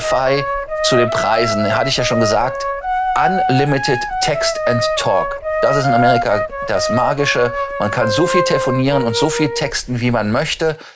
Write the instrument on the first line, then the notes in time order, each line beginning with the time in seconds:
flute
0.00 D#5
0.23 C#5
0.67 D#5
1.07 E5
1.95 D#5
2.38 C#5
2.81 F#5
3.66 G#5
4.08 F#5
4.32 E5
4.53 D#5
4.96 C#5
5.42 D#5
5.82 F5
6.26 D#5
6.49 C#5
6.72 D#5
7.16 C#5
7.99 C5
8.89 A#4